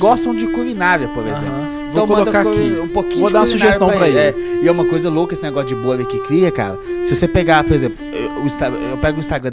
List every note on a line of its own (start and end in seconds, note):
0.00 0.72 E4
0.75 2.18 D4
2.18 2.89 E4
2.89 3.61 F4
3.65 4.33 G4
4.33 5.05 F4
5.07 6.85 G4
6.85 7.21 F4
7.22 7.95 E4
7.98 9.39 D4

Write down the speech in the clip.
gostam de culinária, por exemplo. Aham. Vou Então, colocar co- aqui. Um pouquinho Vou de dar uma sugestão pra ele. É. E é uma coisa louca esse negócio de bolha que cria, cara. Se você pegar, por exemplo, eu, eu pego o Instagram